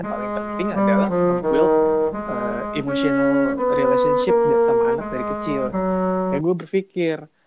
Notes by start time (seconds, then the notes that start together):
0.03 G#3
0.74 G3
1.08 F3
1.41 D#3
2.11 G#3
2.86 C#4
3.56 B3
4.26 A#3
4.98 G#3
5.72 F#3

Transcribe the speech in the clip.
yang paling penting adalah nge-build uh, emotional relationship sama anak dari kecil. Kayak gue berpikir,